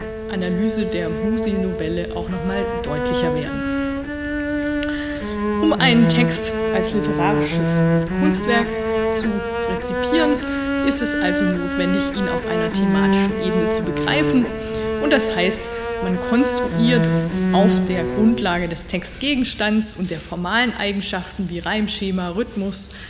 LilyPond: \new Staff \with { instrumentName = "cello" } { \time 4/4 \tempo 4 = 104 a1 | ais4 b4 cis'4 d'4~ | d'4 gis4 e4 a4 | d4 e4 fis8 gis8 a4 |
ais4 b4 cis'4 d'4 | cis'4 b8 a8 g4 a4 | d4 a2 ais4 | b4 e4 fis4 b,4 | }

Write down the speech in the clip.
Analyse der Musil-Novelle auch nochmal deutlicher werden. Um einen Text als literarisches Kunstwerk zu rezipieren, ist es also notwendig, ihn auf einer thematischen Ebene zu begreifen. Und das heißt, man konstruiert auf der Grundlage des Textgegenstands und der formalen Eigenschaften wie Reimschema, Rhythmus